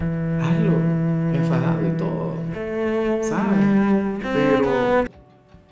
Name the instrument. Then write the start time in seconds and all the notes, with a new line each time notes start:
cello
0.00 E3
2.54 A3
3.36 G3
4.23 C4
4.64 B3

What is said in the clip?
Hazlo, enfadado y todo, ¿sabes? Pero,